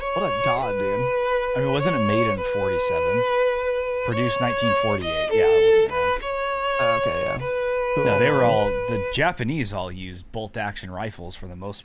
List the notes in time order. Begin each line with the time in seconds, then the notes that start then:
0.00 C#5
0.62 B4
1.78 C#5
2.37 B4
4.11 C#5
5.01 D#5
5.30 A4
5.89 B4
6.21 C#5
7.40 B4